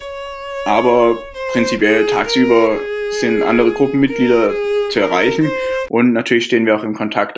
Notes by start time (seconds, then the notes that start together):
0.00 C#5
1.34 C5
1.80 G#4
2.24 A#4
2.69 G#4
4.07 A#4
4.49 G#4
4.95 A#4
5.42 C5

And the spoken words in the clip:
Aber prinzipiell tagsüber sind andere Gruppenmitglieder zu erreichen und natürlich stehen wir auch in Kontakt.